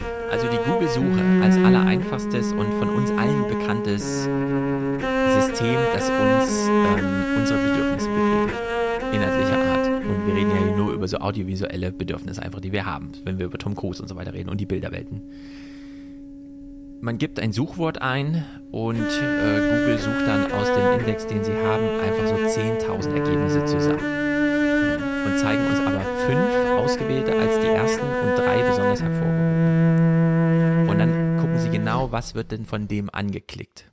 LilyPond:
\new Staff \with { instrumentName = "cello" } { \time 4/4 \tempo 4 = 60 ais4 fis4 gis2 | cis4 c'8 ais8 c'8 gis8 cis'4 | gis8 ais8 c'4 gis4 cis'4~ | cis'1~ |
cis'2. d'4 | cis'8 b8 a2 d4 | d'4 cis'4 b4 a4 | b4 e2. | }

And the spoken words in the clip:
Also die Google-Suche als allereinfachstes und von uns allen bekanntes System, das uns ähm, unsere Bedürfnisse befriedigt. Inhaltlicher ja. Art. Und wir reden ja hier nur über so audiovisuelle Bedürfnisse einfach, die wir haben, wenn wir über Tom Cruise und so weiter reden und die Bilderwelten man gibt ein Suchwort ein und äh, Google sucht dann aus dem Index, den sie haben, einfach so 10.000 Ergebnisse zusammen. Mhm. Und zeigen uns aber fünf ausgewählte als die ersten und drei besonders hervorgehoben. Und dann gucken sie genau, was wird denn von dem angeklickt.